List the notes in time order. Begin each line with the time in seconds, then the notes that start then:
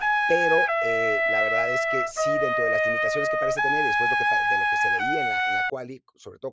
0.00 G#5
0.68 E5
2.16 D#5
3.56 G#5
4.99 F#5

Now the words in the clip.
pero eh, la verdad es que sí, dentro de las limitaciones que parece tener, y después lo que, de lo que se veía en la, en la quali, sobre todo